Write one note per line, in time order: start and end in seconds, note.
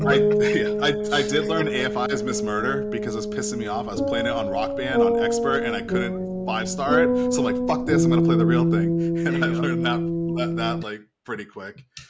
0.00 3.93 G#3
3.96 4.92 C#4
4.92 5.88 A#3
5.88 6.87 F#3
6.88 7.86 B3
7.88 10.83 E3